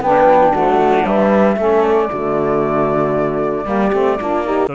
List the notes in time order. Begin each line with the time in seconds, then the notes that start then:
0.00 B3 D4 B4 G5
0.52 A3 F#4 F#5
1.04 G3 B4 E5
1.56 A3 C#4 A4
1.84 D5
2.10 D3 A3 F#4
3.65 G3 A#3 G4
3.92 A3 C4
4.19 A#3 D4 F4
4.44 D#4 G4